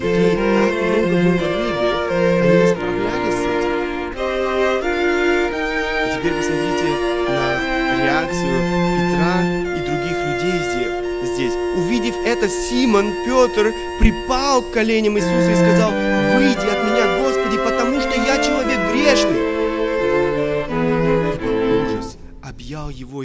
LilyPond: <<
  \new Staff \with { instrumentName = "violin" } { \time 4/4 \tempo 4 = 87 c''2 d''4 c''4 | ais'2 dis''4 f''4 | g''4 ais''4. g''4. | a''2 f''2 |
ais''1~ | ais''2 a''4 g''4 | f''4 e''4 f''4 e''8 d''8 | c''2 b'4 a'4 | }
  \new Staff \with { instrumentName = "violin" } { \time 4/4 a'8 ais'8 c''4. ais'4 a'8 | f'2 c''4 ais'4~ | ais'2 d''4 c''4~ | c''2 d''2~ |
d''1~ | d''2 c''4 b'4 | d''4 c''2 b'4 | a'2 gis'4 e'4 | }
  \new Staff \with { instrumentName = "viola" } { \time 4/4 f'1 | d'2 g'4 f'4 | dis'4 f'2 e'4 | f'1~ |
f'1~ | f'2 e'4 d'4 | g'2 c'8 d'8 e'4~ | e'4 f'8 d'8 b8 c'16 d'16 c'4 | }
  \new Staff \with { instrumentName = "cello" } { \time 4/4 f8 g8 a8 f8 ais4 f4 | ais,4 ais4 c'4 d'4 | dis'4 d'4 ais4 c'4 | f2 ais2~ |
ais1~ | ais2 f4 g4 | b4 c'4 a4 gis4 | a4 d4 e4 a,4 | }
>>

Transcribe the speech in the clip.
людей. Так много было рыбы, они не справлялись с этим. И теперь посмотрите на реакцию Петра и других людей здесь. Увидев это, Симон, Петр припал к коленям Иисуса и сказал, «Выйди от меня, Господи, потому что я человек грешный». Ибо ужас объял его